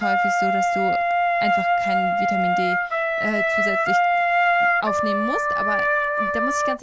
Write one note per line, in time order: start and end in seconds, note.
0.00 2.90 F5
2.90 3.86 E5
3.86 4.83 F5
4.85 6.78 D5